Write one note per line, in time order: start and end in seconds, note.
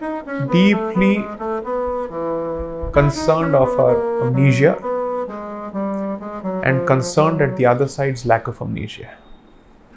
0.00 0.23 D#4
0.26 0.47 C#4
0.47 0.70 B3
0.71 0.93 A3
0.93 1.13 B3
1.13 1.37 G#3
1.38 1.62 A3
1.63 2.09 B3
2.09 2.91 E3
2.93 3.15 E4
3.15 3.38 D#4
3.40 3.61 C#4
3.61 3.85 B3
3.86 4.32 A#3
4.32 4.79 F#3
4.80 5.27 B3
5.27 5.72 G#3
5.72 6.19 G3
6.19 6.42 G#3
6.42 6.66 F#3
6.66 7.13 F3
7.15 7.62 F#3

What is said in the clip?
deeply concerned of our amnesia and concerned at the other side's lack of amnesia.